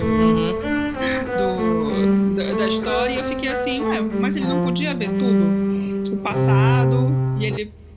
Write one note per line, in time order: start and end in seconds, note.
0.01 0.63 A3
0.63 0.94 D4
0.94 1.25 C4
1.26 1.58 B3
1.58 1.89 A3
1.89 2.51 G3
2.51 2.83 A3
2.85 3.17 B3
3.18 3.48 C4
3.48 3.79 B3
3.79 4.10 A3
4.10 4.42 G3
4.42 5.04 F3
5.04 6.30 G3
6.30 7.57 C3